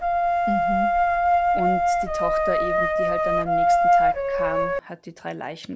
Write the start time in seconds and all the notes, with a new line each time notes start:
0.00 F5
2.06 D#5
3.45 F5
4.14 C#5